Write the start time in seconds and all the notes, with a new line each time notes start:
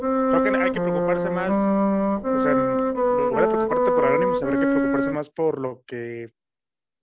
0.00 C4
0.74 F3
1.46 G3
2.23 C4
2.94 B3
3.31 A3
3.67 B3
4.41 C#4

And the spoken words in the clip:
Creo que hay que preocuparse más, o sea, en lugar de preocuparte por Anonymous, habría que preocuparse más por lo que